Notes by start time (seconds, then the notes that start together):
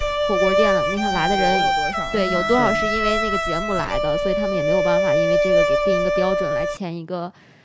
0.00 D5
0.96 G5
1.92 E5
3.89 D5